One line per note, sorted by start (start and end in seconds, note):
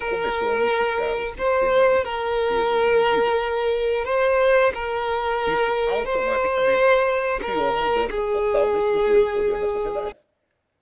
0.00 1.34 A#4
1.38 2.04 C5
2.04 4.04 A#4
4.04 4.72 C5
4.74 6.05 A#4
6.05 7.39 C5
7.42 8.09 A#4
8.10 10.12 G#4